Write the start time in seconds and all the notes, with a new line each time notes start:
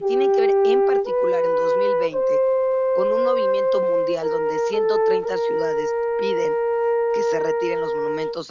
0.00 G4
1.05 B4
2.12 C5
4.22 A#4
4.72 A4
5.22 A#4